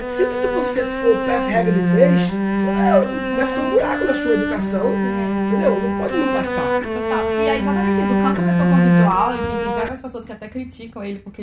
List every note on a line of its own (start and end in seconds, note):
0.00 0.76 B3
0.78 1.53 C4
1.53 2.28 F3
2.28 3.03 G3
3.03 3.79 C4
3.81 4.57 D4
4.57 6.09 G3
6.09 6.44 C4
6.44 6.82 B3
6.84 7.59 A3
7.59 8.35 G3
8.37 9.11 F3
9.11 9.87 A#3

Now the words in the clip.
Se o 30% for peça regra de 3, fudeu. Vai ficar um buraco na sua educação. Sim. É. Entendeu? Não pode não passar. Total. E é exatamente isso. O Khan começou com vídeo aula, enfim, tem várias pessoas que até criticam ele porque